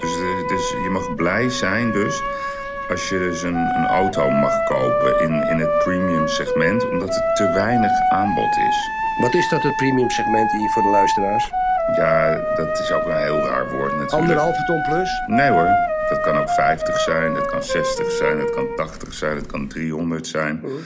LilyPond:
\new Staff \with { instrumentName = "flute" } { \time 4/4 \tempo 4 = 102 b'2 cis''2~ | cis''2 fis''4 e''4 | d''4 e''8 d''8 cis''4 b'4 | e''4 fis''4 gis''4 a''4~ |
a''4 gis''4 a''4 gis''8 fis''8 | e''4 dis''2 cis''4 | fis''2 f''4 dis''4 | f''8 dis''8 cis''4 c''8 ais'4. | }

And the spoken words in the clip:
Dus, eh, dus je mag blij zijn dus als je dus een, een auto mag kopen in, in het premium segment, omdat er te weinig aanbod is. Wat is dat, het premium segment hier voor de luisteraars? Ja, dat is ook een heel raar woord natuurlijk. Anderhalve ton plus? Nee hoor, dat kan ook 50 zijn, dat kan 60 zijn, dat kan 80 zijn, dat kan 300 zijn.